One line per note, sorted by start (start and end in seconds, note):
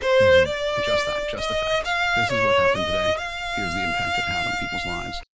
0.01 0.45 C5
0.45 1.36 D5
1.37 1.83 D#5
1.84 2.29 F5
2.29 2.74 C#5
2.74 3.17 D#5
3.17 5.22 F5